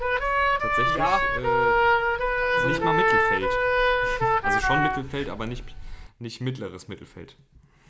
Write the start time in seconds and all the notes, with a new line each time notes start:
0.00 B4
0.20 C#5
0.59 D5
0.98 C#5
1.43 A#4
2.19 B4
2.80 A4
3.41 B4
4.20 A4
4.43 G4
4.61 F#4